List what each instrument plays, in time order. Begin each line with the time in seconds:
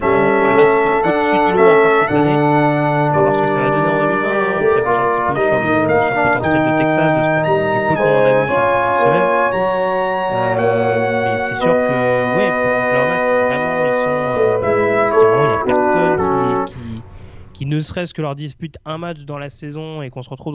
0.00 tuba G3, trombone C#4, horn A4, trumpet E5
0.53 tuba A3
1.03 trombone D4, tuba D4, trumpet F#5
1.55 tuba A3, trombone C#4, trumpet E5
2.07 tuba D3, trombone D4, trumpet F#5
3.12 tuba G3, horn A#4, trumpet D5
4.29 trombone G4
4.59 tuba A3
4.84 tuba A#3, trombone F4
5.34 tuba G3, trombone D#4, trumpet D#5
5.60 tuba D#3
5.87 tuba A#3, trumpet F5
6.13 trombone D4
6.38 tuba D#3, trombone D#4, trumpet G5
7.43 tuba G3, trumpet A#5
7.95 tuba G#3, horn C5, trumpet G#5
8.47 tuba C#4, trombone F4, horn C#5
8.99 tuba A#3
9.52 tuba F#3, trombone F#4, trumpet A#5
10.57 tuba A#3, trumpet F#5
11.59 tuba B3, horn B4, trumpet D#5
14.35 tuba A3
14.61 tuba G#3, trombone E4, trumpet E5
15.11 tuba A3, horn A4, trumpet C#5
15.62 tuba B3, trombone D4, horn F#4, trumpet B4
16.17 tuba F#3, trombone C#4, trumpet A4